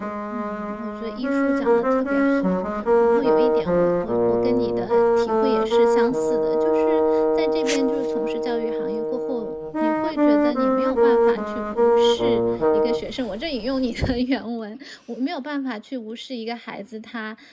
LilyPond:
\new Staff \with { instrumentName = "bassoon" } { \time 4/4 \tempo 4 = 148 gis2. cis'4 | ais8 c'8 cis'4 fis8 gis8 ais4 | dis4 f4 ais,2 | ais4 a4 ais4 dis4~ |
dis1~ | dis1 | dis'4 d'4 c'4 ais4 | gis4 ais4 ais,4 dis4 | }